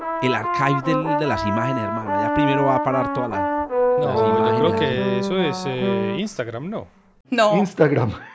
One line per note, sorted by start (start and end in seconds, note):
0.00 0.41 E4
0.42 0.83 F4
0.83 1.04 C4
1.06 1.22 D4
1.22 2.05 E4
2.06 2.88 D4
2.88 3.30 C#4
3.33 3.68 D4
3.68 4.10 B3
4.12 4.94 A3
4.94 5.35 G3
5.35 5.76 F#3
5.79 6.21 G3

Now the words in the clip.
el archive del- de las imágenes, hermano. Allá primero va a parar toda la las No, yo imágenes creo así. que eso es eh, Instagram, ¿no? No, Instagram.